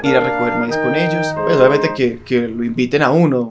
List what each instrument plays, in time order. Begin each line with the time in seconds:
0.00 tuba A#3, trombone D4, horn A#4, trumpet F5
0.67 tuba D#3, trombone D#4, trumpet G5
1.35 tuba G#3, horn G#4, trumpet C5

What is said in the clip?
ir a recoger maíz con ellos. Pues obviamente que, que lo inviten a uno.